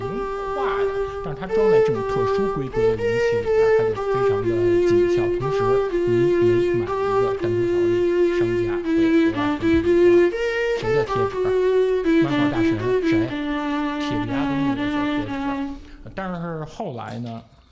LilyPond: \new Staff \with { instrumentName = "viola" } { \time 4/4 \tempo 4 = 122 g'2. a'4 | g'4. a'8 ais'4 a'4 | g'4 f'2 g'4 | f'2 g'4 f'4~ |
f'2 e'4 d'8 e'8 | f'4 ais'4 a'8 g'8 fis'4~ | fis'8 e'8 d'8 e'8 fis'8 e'8 d'4~ | d'4 cis'4 d'4 cis'4 | }